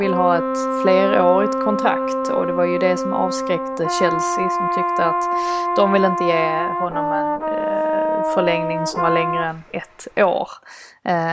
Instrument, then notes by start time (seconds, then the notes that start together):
trombone
0.00 C4
3.83 F4
6.92 D4
7.40 D#4
8.96 F4